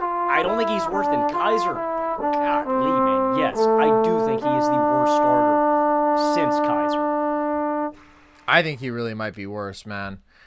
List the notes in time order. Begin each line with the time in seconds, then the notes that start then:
0.00 F4
0.46 E4
0.91 D4
1.33 F4
1.74 E4
2.21 D4
2.64 C4
3.54 A3
4.40 D4